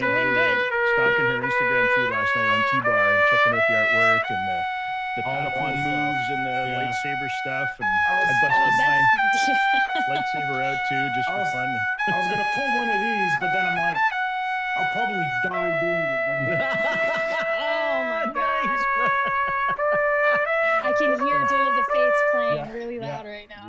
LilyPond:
\new Staff \with { instrumentName = "trumpet" } { \time 4/4 \tempo 4 = 85 b'4 ais'4 b'4 cis''4 | d''4 e''4 fis''2~ | fis''2. gis''4 | a''4 g''4 fis''2~ |
fis''4 gis''2 fis''8 gis''16 a''16 | fis''2 e''2~ | e''2 cis''2 | d''4 e''8 d''8 cis''4 d''4 | }